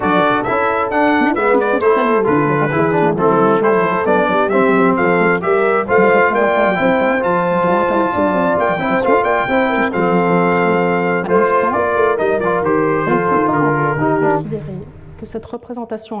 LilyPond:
<<
  \new Staff \with { instrumentName = "trumpet" } { \time 4/4 \tempo 4 = 133 d''4 e''4 fis''4 e''8 d''8 | c''4 b'2 a'4 | c''4 d''4 e''4 f''4 | e''4 f''4 g''2 |
a''2. g''4 | f''8 g''4. f''2~ | f''4 c''4 d''4 dis''8 d''8 | c''2 ais'2 | }
  \new Staff \with { instrumentName = "horn" } { \time 4/4 a'2. b'4 | a'2 gis'4 e'4 | a'4. g'4. a'4 | ais'4 c''4 d''4 c''4~ |
c''2 d''4. c''8~ | c''8 d''8 c''8 ais'8 a'2~ | a'4 c''4 ais'2~ | ais'4 a'4 ais'8 a'8 g'4 | }
  \new Staff \with { instrumentName = "trombone" } { \time 4/4 fis'4 e'4 d'4 b4 | e'4 f'4 e'8 d'8 c'4 | e'4 d'4 c'2 | g'4 f'2 e'4 |
f'2.~ f'8 e'8 | f'4 e'4 c'2~ | c'4 f'2 dis'8 f'8 | g'4 f'2 dis'8 d'8 | }
  \new Staff \with { instrumentName = "tuba" } { \time 4/4 d'4 cis'4 d'4 gis4 | a4 d4 e4 a4~ | a4 b4 c'4 f4 | g4 a4 ais4 c'4 |
f4 f'8 e'8 d'8 c'8 ais8 c'8 | a8 ais8 c'4 f2~ | f4 a4 ais8 a8 g8 f8 | dis4 f8 dis8 d4 dis4 | }
>>